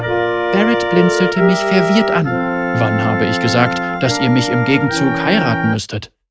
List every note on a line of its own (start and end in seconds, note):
0.00 0.92 A#3
0.00 1.34 F4
0.00 2.22 A#4
0.00 1.32 D5
0.92 1.36 A3
1.34 2.25 G3
1.34 2.23 G4
1.34 2.23 E5
2.24 4.02 F3
2.24 4.02 C4
2.24 4.00 A4
2.24 4.88 F5
4.01 4.88 A#3
4.01 4.89 D4
4.01 5.77 A#4
4.88 5.76 E3
4.88 5.77 C#4
4.88 5.76 G5